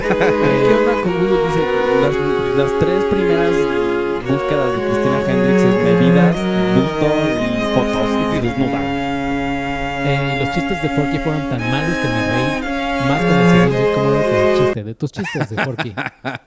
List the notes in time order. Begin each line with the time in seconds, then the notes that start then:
0.00 G#3 D#4 G#4 B4
1.04 A#3 C#4 F#4 A#4
1.58 B3
2.11 C#4 G#4
3.18 F4
4.21 A#3 F#4 C#5
4.75 G#3
5.25 F#3 G#4
5.82 F3
6.31 F#3 A#4 D#5
6.83 D#3
7.38 G#3 C4 G#4
8.43 C#3 C#4 F5
10.54 C#4
11.57 C4 D#4 G#5
12.61 C#4 F5
13.15 F3 G#4 C#5
13.68 G#3 C5 D#5
14.23 F#4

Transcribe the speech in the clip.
Oye, Eh, ¿qué onda con Google? Dice, las, las tres primeras búsquedas de Cristina Hendricks es medidas, busto y fotos Dios desnuda. mío. eh, y los chistes de Forky fueron tan malos que me reí más con el silencio incómodo que del chiste, de tus chistes de Forky.